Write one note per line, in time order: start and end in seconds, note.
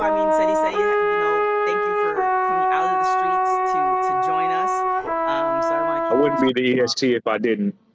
0.00 0.72 D#4
0.74 2.16 G#4
2.16 5.05 F#4
5.06 6.49 E4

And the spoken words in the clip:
I mean, Seti Seti, you know, thank you for coming out of the streets to to join us. Um, so I want to I wouldn't be the EST if I didn't.